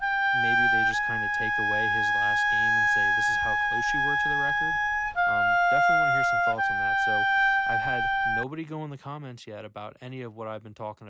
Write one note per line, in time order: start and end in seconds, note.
0.00 0.92 G5
0.92 5.13 G#5
5.14 6.55 F5
6.56 8.43 G5